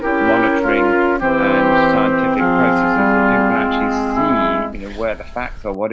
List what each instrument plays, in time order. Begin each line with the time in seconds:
0.00 bassoon C#4, clarinet E4, oboe G4, flute A#4
0.62 clarinet F4, oboe F4
1.19 bassoon E3, clarinet C4, oboe G4, flute C5
2.36 bassoon F3, oboe F4, flute G#4
2.95 bassoon G3
3.57 bassoon G#3
4.13 oboe E4